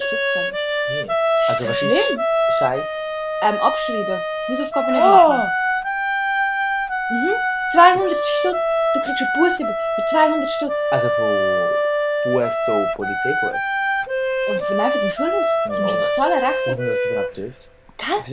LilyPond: \new Staff \with { instrumentName = "clarinet" } { \time 4/4 \tempo 4 = 111 cis''4 d''4 e''4 cis''4 | e''4 dis''2.~ | dis''8. e''4 fis''4 g''4~ g''16~ | g''8. fis''2 d''4 e''16~ |
e''8. fis''4 e''2 d''16~ | d''2. e''4 | fis''4 g''4 c''4 d''4 | e''4 d''4 c''4 b'4 | }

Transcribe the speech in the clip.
Stutz zahlen. ist Also so was schlimm. ist Scheiß? Ähm, abschreiben. Hausaufgaben nicht machen. Ah! Mhm. 200 Stutz. Du kriegst einen Bus über für 200 Stutz. Also von Bus so Polizeibuß. Und von einfach dem Schulhaus. Du musst oh. einfach zahlen, Dass rechnen. man das überhaupt darf. Gell? Das ist